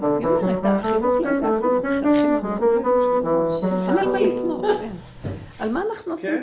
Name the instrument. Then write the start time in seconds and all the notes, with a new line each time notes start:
bassoon
0.00 D3
0.22 E3
0.40 F#3
0.61 G3
0.81 A3
1.00 B3
1.24 C#4
1.41 A3
1.60 B3
1.82 C#4
2.02 D4
2.42 G#3
2.59 A#3
2.82 B3
3.22 E3
3.61 F#3
4.00 B2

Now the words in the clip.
היא אומרת, החינוך לא יודע כלום, החינכים המורים לא יודעים שום דבר. אין על מה. לסמוך, אין. על מה אנחנו נותנים כן.